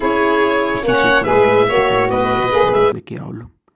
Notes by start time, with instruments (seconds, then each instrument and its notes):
0.00 tuba C#4, saxophone E4, violin G#4, oboe C#5
0.83 tuba A#3, saxophone C#4, violin C#5, oboe F#5
1.23 tuba G#3, saxophone G#4, violin B4, oboe E5
1.68 tuba A#3, saxophone F#4, violin C#5
2.09 tuba B3, violin B4, oboe D#5
2.50 tuba A#3, saxophone G#4
2.72 tuba G#3, oboe E5